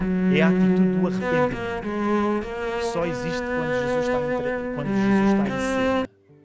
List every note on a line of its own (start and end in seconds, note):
0.00 1.21 F#3
1.21 1.51 B3
1.52 1.82 A#3
1.83 2.42 G#3
2.42 3.02 A#3
3.02 4.84 B3
4.84 5.45 G3
5.48 6.05 C4